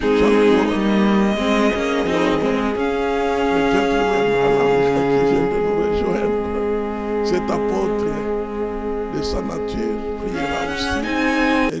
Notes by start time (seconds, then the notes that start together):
0.00 G#3 C4 D#4 G#4
0.68 G3 A#3 D#5
1.36 G#3 C4 G#4
1.74 A#3 C#4
2.05 C4 D#4
2.40 G#3 C4
2.75 C#4 F5
4.16 C#3
5.50 G#3 C4 D#5
10.33 C#4 F5
10.67 F#5
11.03 C4 D#4 G#5